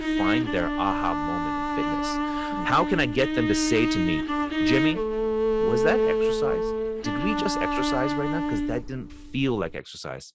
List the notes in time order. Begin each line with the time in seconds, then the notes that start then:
0.00 D#4
0.45 D4
3.17 D#4
4.27 D4
4.50 D#4
4.94 A3
7.04 D4